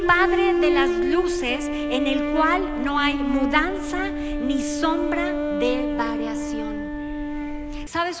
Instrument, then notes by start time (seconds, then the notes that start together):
viola
0.00 F4
1.47 D4
2.93 C#4
3.66 D4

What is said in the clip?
Padre de las luces, en el cual no hay mudanza ni sombra de variación. ¿Sabes